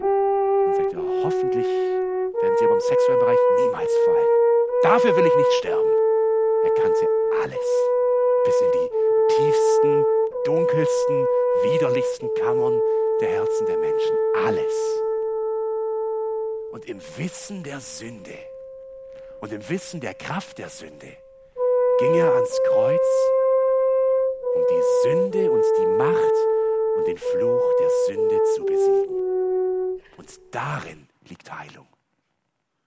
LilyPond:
\new Staff \with { instrumentName = "horn" } { \time 4/4 \tempo 4 = 64 g'4 fis'4. ais'8 b'4 | ais'4 b'4 a'2 | b'4. a'4. b'4~ | b'4 a'2.~ |
a'2 c''2~ | c''2. b'4 | c''2 b'4 a'4~ | a'4 b'4 a'8 g'8 fis'4 | }